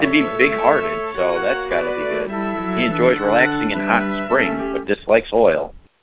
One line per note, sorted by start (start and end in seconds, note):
0.00 1.15 A3
0.00 1.15 A4
0.00 1.69 C#5
0.00 1.13 E5
1.13 1.73 A#3
1.13 2.29 F#4
1.13 1.70 F#5
1.69 1.99 B3
1.69 2.26 B4
1.69 2.27 D5
1.99 2.26 A3
2.26 2.55 G3
2.26 2.87 E4
2.26 3.72 A4
2.26 3.14 E5
2.58 2.87 F#3
2.87 3.13 E3
2.87 4.28 D4
3.13 3.70 D3
3.13 3.70 F#5
3.70 4.27 G3
3.70 4.29 B4
3.70 4.84 E5
4.27 4.84 A3
4.27 4.85 C#4
4.27 4.57 A4
4.58 4.87 G4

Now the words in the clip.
to be big-hearted, so that's got to be good. He enjoys relaxing in hot springs, but dislikes oil.